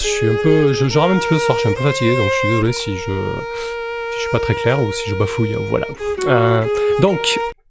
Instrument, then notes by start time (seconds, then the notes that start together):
violin
0.02 G#4
0.89 A#4
1.75 C5
2.65 A#4
5.98 G#4
6.17 F#4
6.63 G#4
7.08 A#4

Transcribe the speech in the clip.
Je suis un peu, je, rame un petit peu ce soir, je suis un peu fatigué, donc je suis désolé si je si je suis pas très clair ou si je bafouille. Voilà. donc